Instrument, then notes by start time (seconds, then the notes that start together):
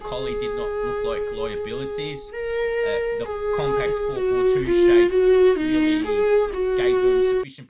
viola
0.00 G#4
2.32 A#4
3.25 G#4
4.16 F#4
4.67 F4
5.10 F#4
5.56 D#4
6.04 G#4
6.53 F#4